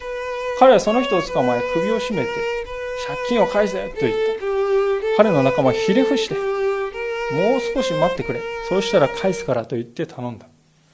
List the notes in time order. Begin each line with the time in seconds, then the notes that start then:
0.00 B4
0.85 C#5
1.26 B4
2.11 A#4
2.65 B4
3.95 A4
4.40 G4
5.01 A4
5.22 B4
5.64 A4
6.29 G4
6.92 A#4
7.75 C5
8.19 A#4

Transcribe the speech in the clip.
彼はその人を捕まえ首を絞めて借金を返せと言った。彼の仲間はひれ伏して、もう少し待ってくれ。そうしたら返すからと言って頼んだ。